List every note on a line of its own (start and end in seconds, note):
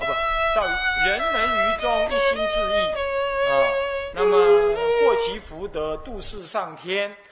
0.00 0.59 E5
0.61 1.19 F#5
1.19 1.78 E5
1.79 2.08 D#5
2.10 2.35 C#5
2.35 2.95 D#5
2.95 4.13 C#5
4.17 4.75 G#4
4.75 5.34 A#4